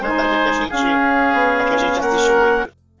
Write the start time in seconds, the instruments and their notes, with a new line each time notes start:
0.00 bassoon G#3, saxophone D#4, oboe C5, clarinet G#5
0.68 saxophone C#4, bassoon C#4, oboe G#4, clarinet F5
1.32 bassoon B3
2.00 bassoon A#3, oboe A#4, clarinet F#5